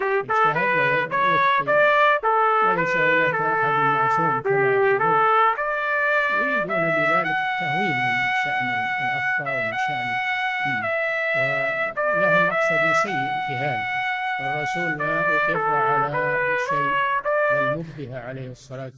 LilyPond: \new Staff \with { instrumentName = "trumpet" } { \time 4/4 \tempo 4 = 108 g'8 a'8 b'4 cis''4 d''4 | a'4 b'4 a'2 | g'4 a'4 d''2 | e''4 fis''2.~ |
fis''4 e''8 fis''2 e''8~ | e''4. d''4 e''4 fis''8~ | fis''2. d''4 | a'4 b'4 cis''4 d''4 | }